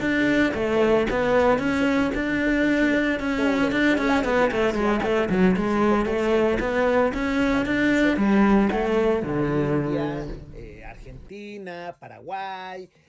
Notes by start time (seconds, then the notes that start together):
0.00 D4
0.54 A3
1.10 B3
1.58 C#4
2.14 D4
3.20 C#4
3.72 D4
3.97 C#4
4.24 B3
4.51 A3
4.73 G#3
5.02 A3
5.29 F#3
5.56 G#3
6.06 A3
6.59 B3
7.13 C#4
7.65 D4
8.17 G3
8.71 A3
9.22 D3